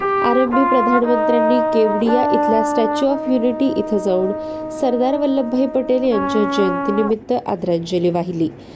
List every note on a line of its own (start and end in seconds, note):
0.00 0.48 G4
0.52 1.03 F4
1.03 2.05 D#4
2.06 3.06 D4
3.06 6.10 D#4
6.10 7.12 C#4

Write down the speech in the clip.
आरंभी प्रधानमंत्र्यांनी केवडिया इथल्या स्टॅच्यू ऑफ युनिटी इथं जाऊन सरदार वल्लभभाई पटेल यांच्या जयंतीनिमित्त आदरांजली वाहिली.